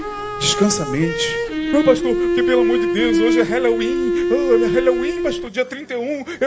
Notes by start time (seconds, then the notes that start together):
0.00 G#4
1.01 A#4
1.49 D#4
1.99 F4
2.97 E4
3.46 F4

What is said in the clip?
Descansa a mente. Não, pastor, porque pelo amor de Deus, hoje é Halloween. Oh, é Halloween, pastor, dia 31.